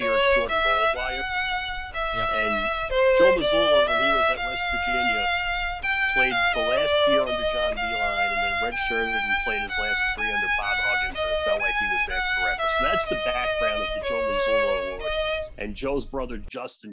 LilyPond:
\new Staff \with { instrumentName = "violin" } { \time 4/4 \tempo 4 = 124 cis''4 e''4 fis''2 | e''2 c''4 d''4 | e''4 f''2. | g''4 f''8 dis''8 d''4 dis''4 |
f''2 g''2 | fis''4 gis''4 fis''4 dis''4 | gis''4 fis''4 e''4 dis''4~ | dis''4 cis''2 dis''4 | }